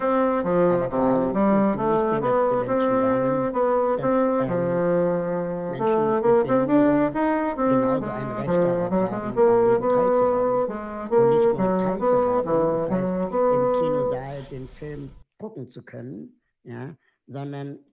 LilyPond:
\new Staff \with { instrumentName = "bassoon" } { \time 4/4 \tempo 4 = 135 c'4 f4 c4 g4 | a4 b4 c'2 | b4 c'4 f2~ | f4 a4 ais8 c'8 d'4 |
dis'4 c'4 gis4 f4 | fis8 gis8 ais4 b2 | gis4 ais4 fis4 b4 | e4 fis4 b2 | }